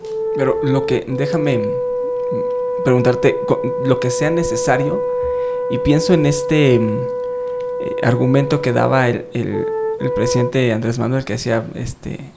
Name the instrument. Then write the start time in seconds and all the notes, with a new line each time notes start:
horn
0.00 A4
1.09 B4
9.50 A4
9.99 B4